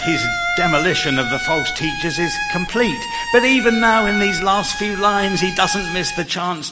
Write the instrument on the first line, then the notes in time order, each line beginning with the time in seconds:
violin
0.00 F5
0.87 F#5
1.79 G#5
2.71 A#5
3.56 F#5
4.51 G#5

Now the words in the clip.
his demolition of the false teachers is complete. But even now, in these last few lines, he doesn't miss the chance